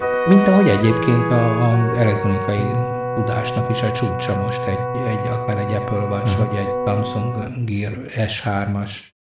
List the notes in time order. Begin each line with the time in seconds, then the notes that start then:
0.00 B3 F#4 B4 D#5
0.82 E3 G#4 C#5
1.70 F#3 F#4 A#4
2.56 B2 B4 D#5
6.63 B3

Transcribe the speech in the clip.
mint ahogy egyébként az elektronikai tudásnak is a csúcsa most egy, egy akár egy Apple Watch, uh-huh. vagy egy Samsung Gear S3-as.